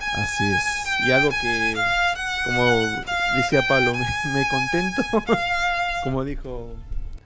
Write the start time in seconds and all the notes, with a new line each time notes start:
0.00 G#5
0.85 G5
1.30 G#5
1.75 F5
2.15 F#5
3.07 F5
3.51 G5
3.93 G#5
5.26 F5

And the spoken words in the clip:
Así es. Y algo que, como decía Pablo, me, me contento, como dijo,